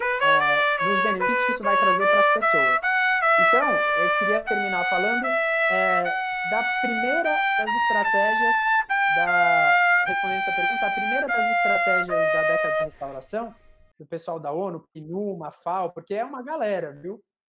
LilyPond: \new Staff \with { instrumentName = "trumpet" } { \time 4/4 \tempo 4 = 149 b'8 cis''8 d''4 cis''4 b'4 | cis''4 d''4 e''4 fis''4 | e''4 d''2 fis''4~ | fis''4 e''2 fis''4~ |
fis''2 g''4 ais''4 | a''2 g''4 f''4~ | f''4 g''2. | f''2 dis''2 | }